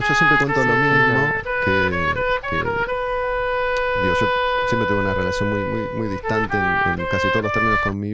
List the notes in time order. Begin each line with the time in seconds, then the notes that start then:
0.00 G#4
0.47 A4
1.45 B4
1.91 C#5
2.15 B4
2.42 C#5
2.64 A#4
2.87 B4
6.23 A4
6.49 G4
6.98 C5
7.42 D5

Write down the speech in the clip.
Yo siempre cuento lo mismo que, digo, yo siempre tuve una relación muy, muy, muy distante en, casi todos los términos con mi